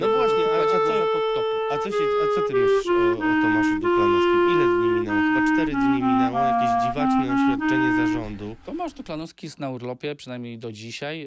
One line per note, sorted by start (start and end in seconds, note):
0.00 1.89 A4
1.89 2.50 G#4
2.50 2.82 G4
2.84 3.16 F4
3.17 3.80 D#4
3.81 5.05 F4
5.05 5.68 D#4
5.69 5.98 C#4
5.98 6.30 C4
6.31 6.94 A#3
6.95 7.25 C4
7.25 7.56 C#4
7.56 8.20 D#4